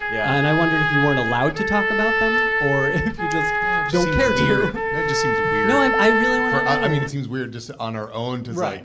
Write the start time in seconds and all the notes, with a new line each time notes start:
0.00 G#4
1.54 A4
3.18 G#4
3.92 B4
4.74 A4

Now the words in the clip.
Yeah. Uh, and I wondered if you weren't allowed to talk about them, or if you just No, just don't care weird. to. That just seems weird. No, I, I really want to know. I I mean, it seems weird just on our own to Right.